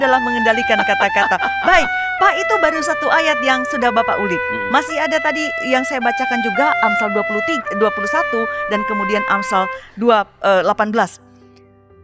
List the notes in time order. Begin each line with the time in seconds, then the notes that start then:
0.00 A5
0.53 G5
1.07 A5
1.37 G5
1.65 F#5
2.19 E5
2.73 D5
3.81 B4
4.88 E5
6.00 G5
6.55 F5
7.07 E5
7.65 D5
8.72 C5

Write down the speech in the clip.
adalah mengendalikan kata-kata. Baik, Pak itu baru satu ayat yang sudah Bapak ulik. Mm. Masih ada tadi yang saya bacakan juga Amsal 23 21 dan kemudian Amsal 2 eh, 18.